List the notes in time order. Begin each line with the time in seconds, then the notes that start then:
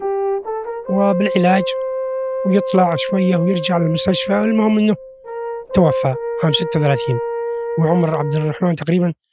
0.00 G4
0.44 A4
0.65 A#4
0.85 C5
5.24 A#4
5.69 C5
6.11 A#4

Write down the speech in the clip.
وبالعلاج ويطلع شوية ويرجع للمستشفى المهم إنه توفى عام 36 وعمر عبد الرحمن تقريبا